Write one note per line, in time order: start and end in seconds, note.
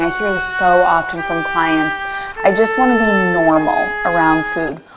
0.00 1.16 F#4
1.16 2.34 G4
2.35 3.53 A4
3.53 4.71 G#4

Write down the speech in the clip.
I hear this so often from clients. I just want to be normal around food.